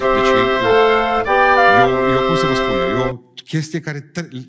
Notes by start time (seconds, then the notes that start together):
0.00 C4 G4 C5 E5
0.62 A3 A4 F5
1.24 B3 G4 D5 G5
1.56 F5
1.86 C4 C5 E5